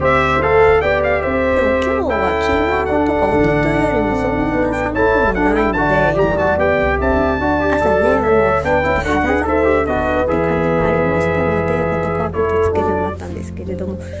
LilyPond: <<
  \new Staff \with { instrumentName = "trumpet" } { \time 4/4 \tempo 4 = 146 e''4 f''4 g''8 f''8 e''4~ | e''4 g''2 fis''4~ | fis''2.~ fis''8 g''8 | a''4 fis''8 g''8 a''4 ais''8 a''8 |
g''4 a''2. | e''4 g''4 fis''4 e''4 | dis''4 e''2.~ | e''2 cis''4 d''4 | }
  \new Staff \with { instrumentName = "horn" } { \time 4/4 c''2 d''4 c''4~ | c''4 a'2.~ | a'2. b'4 | cis''4 a'4 d''2~ |
d''4 e''4 d''2 | cis''4 b'4 a'8 b'8 c''4 | b'1~ | b'2 a'2 | }
  \new Staff \with { instrumentName = "trombone" } { \time 4/4 g'4 a'4 g'2~ | g'4 e'2 d'4~ | d'1 | e'4 d'8 e'8 fis'4 g'8 fis'8 |
g'2 fis'8 g'8 a'4~ | a'4 d'8 e'8 fis'8 gis'8 a'8 g'8 | fis'4 gis'2.~ | gis'2 e'4 d'4 | }
  \new Staff \with { instrumentName = "tuba" } { \time 4/4 c'4 a4 b4 c'4~ | c'4 cis'2 d'4 | d4 d'4 c'4 b4 | a4 d'4 d4 g4 |
b4 c'4 d'4 fis8 g8 | a4 b8 cis'8 d'4 a4 | b4 e2.~ | e2 a4 fis4 | }
>>